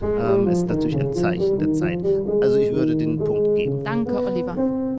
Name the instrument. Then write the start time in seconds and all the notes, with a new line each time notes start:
tuba
0.01 G#3
0.25 G3
0.45 F3
0.69 D#3
0.92 C#3
1.14 F3
1.38 G3
1.57 D#3
1.80 F3
2.02 G3
2.26 G#3
2.72 D#3
3.19 G#3
3.64 C#3
4.06 B3
4.56 C4